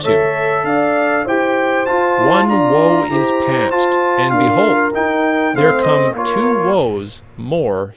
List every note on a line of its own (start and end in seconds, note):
0.00 0.64 A3
0.00 1.26 A4
0.00 0.61 C#5
0.00 0.65 E5
0.64 1.25 D4
0.64 1.24 D5
0.64 1.26 F5
1.24 1.88 E4
1.24 1.86 G4
1.24 2.47 C5
1.24 1.85 G5
1.85 3.09 F4
1.85 2.17 F4
1.85 2.47 A5
2.17 2.48 E4
2.48 3.09 D4
2.48 3.10 D5
2.48 3.70 A#5
3.10 3.71 E4
3.10 3.70 G4
3.10 4.34 C5
3.70 4.92 F4
3.70 4.30 F4
3.70 4.30 A5
4.30 4.91 D4
4.30 5.56 A#4
4.30 4.91 F5
4.93 5.54 D#4
4.93 5.53 D#4
4.93 5.55 G5
5.53 6.12 A3
5.53 6.15 C4
5.53 6.14 C5
5.53 5.82 F5
5.82 6.13 D#5
6.12 6.73 A#3
6.12 6.78 F4
6.12 6.76 A#4
6.12 6.77 C#5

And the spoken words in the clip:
to. One woe is past, and behold, there come two woes more